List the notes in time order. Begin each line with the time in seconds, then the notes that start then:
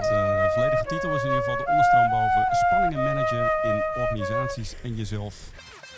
0.00 D#5
0.85 C#5
1.66 F5
2.07 F#5
2.49 F5
2.93 D#5
4.17 C#5